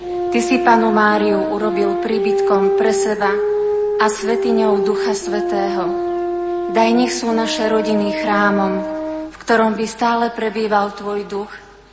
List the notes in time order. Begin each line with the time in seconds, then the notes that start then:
0.00 F4
1.05 D#4
1.57 F4
2.08 G4
3.13 G#4
4.18 G4
5.21 F4
7.26 D#4